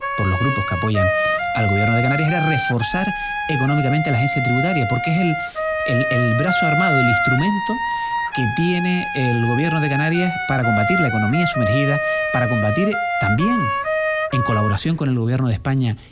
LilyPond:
\new Staff \with { instrumentName = "trumpet" } { \time 4/4 \tempo 4 = 130 cis''2 dis''4 f''4~ | f''4 g''4 gis''2 | f''1 | dis''2 f''2 |
ais''2 gis''2~ | gis''2 fis''4 f''4 | fis''8 f''8 dis''2. | f''4 cis''4 dis''4 cis''4 | }